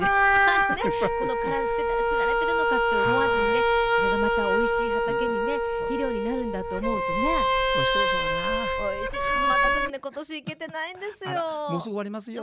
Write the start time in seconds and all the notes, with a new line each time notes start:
0.00 G4
0.80 A#4
6.82 C5
9.12 C#5